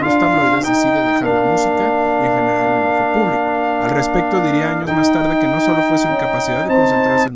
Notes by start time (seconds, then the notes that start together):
0.00 D4 F4 A#4 F5
0.62 D#4 G5
1.21 A#3 D4 F5
4.86 D#4 G5
6.09 C#4
6.68 C4 C5 A5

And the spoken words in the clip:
los tabloides, decide dejar la música y en general el ojo público. Al respecto diría años más tarde que no solo fue su incapacidad de concentrarse en